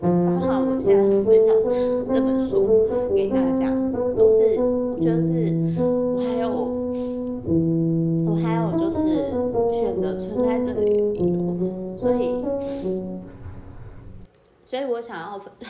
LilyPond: \new Staff \with { instrumentName = "tuba" } { \time 4/4 \tempo 4 = 145 f4 c'4 g4 a4 | b4 c'4 g8 a8 b8 g8 | c'4. b8 a4 b4 | e2 b2~ |
b2 e2~ | e4 e'8 dis'8 cis'8 b8 ais4 | fis4 b4 gis4 f4 | fis4 b4 cis'4 fis4 | }